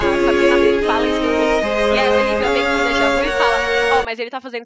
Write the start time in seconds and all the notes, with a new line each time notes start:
0.00 C#4 F4 G#4 C#5
0.80 C4 D#4 D#5
1.21 A#4
1.61 G#3 G#4 C5
2.42 C#4 C#5 F5
3.22 A#3 A#4 F#5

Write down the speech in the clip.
a Sabrina meio que fala isso na música. E aí a Olivia vem com Deja Vu e fala, ó, mas ele tá fazendo